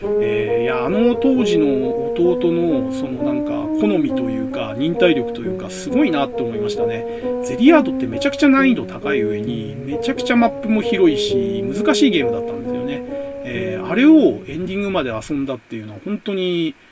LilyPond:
\new Staff \with { instrumentName = "tuba" } { \time 4/4 \tempo 4 = 133 gis4 ais4 b8 ais8 gis4 | ais4 b4 c'4 d'4 | dis'4 c'4 cis'4 ais4 | fis4 b4 ais8 gis8 ais4 |
b4 c'4 cis'4 fis4 | gis4 cis4 ais8 b8 cis'4 | ais8 gis8 g4 gis4 ais4 | b4 cis'4 fis2 | }